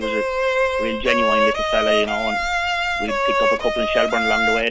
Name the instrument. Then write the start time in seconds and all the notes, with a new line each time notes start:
violin
0.00 C5
1.04 C#5
1.54 D#5
2.07 F5
3.08 C#5
3.60 D#5
4.10 F5